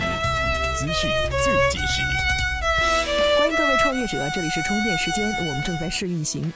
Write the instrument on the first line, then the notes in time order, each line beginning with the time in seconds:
violin
0.00 E5
0.86 D#5
1.30 C#5
1.76 F#5
2.61 E5
3.06 D5
3.50 E5
3.92 F#5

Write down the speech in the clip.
资讯最及时。欢迎各位创业者，这里是充电时间，我们正在试运行。